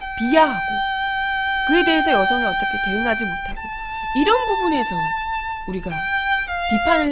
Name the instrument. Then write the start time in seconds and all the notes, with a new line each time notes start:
violin
0.00 G5
3.56 A5
5.89 G5
6.47 F5